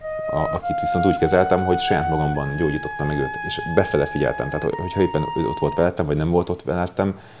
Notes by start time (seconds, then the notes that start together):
0.00 D#5
0.61 F5
1.17 F#5
2.34 G#5
4.70 A#5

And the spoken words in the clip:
a, akit viszont úgy kezeltem, hogy saját magamban gyógyítottam meg őt, és befele figyeltem. Tehát, hogyha éppen ott volt veletem, vagy nem volt ott veletem,